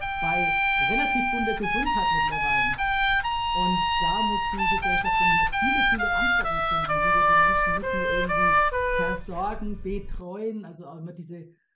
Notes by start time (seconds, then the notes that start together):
0.00 G5
1.62 G#5
1.85 A#5
2.31 G#5
2.78 G5
3.23 A#5
4.57 A5
4.81 G5
5.03 A5
5.52 G5
5.98 F5
6.43 E5
6.88 D5
7.82 C5
8.27 D5
8.72 B4